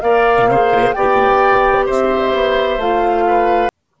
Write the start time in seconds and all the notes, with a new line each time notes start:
0.00 A#3 A#4 D5 F5
0.50 G#4 C5
0.92 B3 G4 D5 G5
1.85 C4 C5 E5
2.33 B3
2.77 A3 F4 F5
3.27 B4